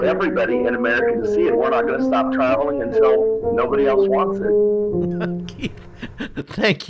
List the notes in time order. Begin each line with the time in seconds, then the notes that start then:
0.00 F#3
0.48 B3
0.98 A#3
1.21 G#3
1.48 A#3
1.97 C4
2.48 C#4
2.92 A3
3.43 A#3
3.69 G#3
3.92 G3
4.42 G#3
4.91 F3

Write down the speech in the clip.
everybody in America to see it. We're not going to stop traveling until nobody else wants it. Keith, thank